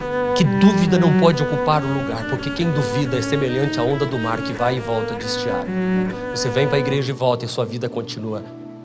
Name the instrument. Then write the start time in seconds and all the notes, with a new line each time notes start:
cello
0.00 B3
0.43 G3
0.87 F#3
1.30 B3
1.72 C#4
2.20 D4
2.39 C#4
2.62 B3
3.05 C#4
3.47 D#4
3.91 E4
4.12 D#4
4.34 C#4
4.57 B3
4.77 A#3
5.22 B3
5.66 F#3
6.10 B3